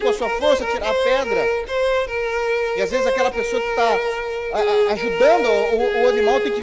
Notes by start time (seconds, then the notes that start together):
0.00 G#4
0.21 A#4
0.40 C5
0.59 A#4
0.83 C5
1.22 A#4
1.67 C5
2.07 A#4
2.90 C5
3.31 A#4
4.55 G#4
4.95 A#4
5.78 G#4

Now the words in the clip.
com a sua força tirar a pedra. E às vezes aquela pessoa que está ajudando o, o, animal tem que